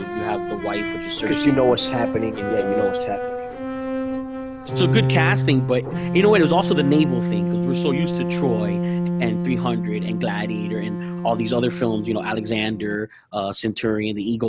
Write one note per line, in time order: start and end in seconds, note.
0.00 0.58 F4
0.58 1.17 E4
1.19 1.76 D4
1.76 2.35 C4
2.36 3.53 B3
3.53 4.68 C4
4.68 5.86 C3
5.91 12.95 F3